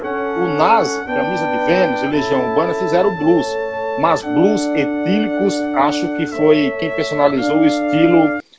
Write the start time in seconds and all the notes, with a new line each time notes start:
0.00 C#4 A4 F#5
1.06 B3 D4 B4 G5
2.11 C#4 E4 A4 A5
3.14 A3 A4 C#5
4.22 D4 D5 F#5
6.31 A3 C#5 E5
7.37 D4 D5 F5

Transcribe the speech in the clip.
O Nazi, Camisa de Vênus e Legião Urbana fizeram blues, mas blues etílicos acho que foi quem personalizou o estilo